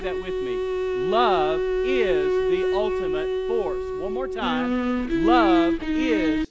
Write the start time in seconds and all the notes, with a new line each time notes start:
0.00 F#4
4.40 B3
5.09 E4
5.81 D#4